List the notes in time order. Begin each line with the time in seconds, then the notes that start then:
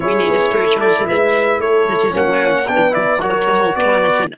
0.00 C#4 E4 G#4 C#5
0.27 B3
0.50 A3 A4
0.79 D5
1.07 G#3 B4 E5
1.58 A3 A4 C#5
2.10 A#3 C#4 C#5
2.16 F#5
2.67 B3 D4 B4 G5
2.91 E4 D5
3.20 F#3 F#4 A#4 C#5
3.75 B3 B4 D5